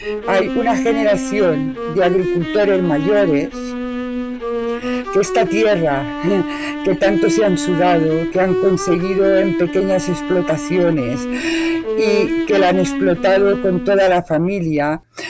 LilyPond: \new Staff \with { instrumentName = "viola" } { \time 4/4 \tempo 4 = 137 gis8 ais8 c'4 cis'8 c'4. | ais8 fis'8 f'8 dis'8 cis'2 | b2 ais4 b8 g'8 | fis'8 e'8 d'2. |
e'4 d'4. e'8 fis'4 | g'8 fis'8 e'4 d'2~ | d'4 b4 e'4 a4 | e'8 d'8 cis'4 b2 | }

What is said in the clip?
hay una generación de agricultores mayores que esta tierra que tanto se han sudado, que han conseguido en pequeñas explotaciones y que la han explotado con toda la familia